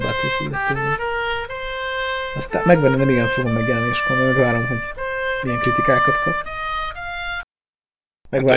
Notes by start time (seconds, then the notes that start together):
0.00 C5
0.52 G4
0.74 A4
0.98 A#4
1.49 C5
2.50 A4
2.72 A#4
2.98 C5
3.45 D5
4.96 C5
5.46 D5
6.44 D#5
6.94 F5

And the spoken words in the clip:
Battlefield egy tényleg. Aztán megvenni nem igen fogom megjelenéskor, mert megvárom, hogy milyen kritikákat kap. Megvárom,